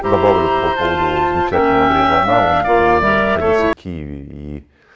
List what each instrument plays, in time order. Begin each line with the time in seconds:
0.00 bassoon E4, clarinet G4, oboe C5, flute A#5
0.75 bassoon F4, clarinet F4, flute A5
1.51 bassoon A#3, clarinet C#4, oboe E5, flute G5
1.90 bassoon C#4
2.25 bassoon D4, clarinet D4, flute F5
2.63 bassoon A#3, clarinet F4, oboe D5
3.00 bassoon G3, clarinet A#4, flute E5
3.40 bassoon A3, clarinet A4, oboe C#5
3.58 clarinet E4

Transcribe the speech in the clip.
добавлю да. по поводу замечательного Андрея Волна. Он э, находился в Киеве и